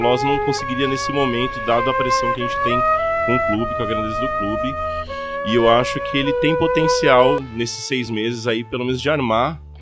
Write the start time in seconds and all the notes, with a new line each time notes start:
0.00 G#4
0.58 C#5
1.76 C5
2.39 C#5
2.68 D#5
2.97 E5
3.57 D#5
5.07 C#5
6.23 B4